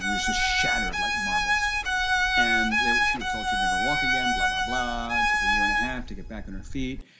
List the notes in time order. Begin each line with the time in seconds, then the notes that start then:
0.00 F#5
0.92 G#5
1.85 F#5
2.70 G#5
3.20 F#5
5.09 G#5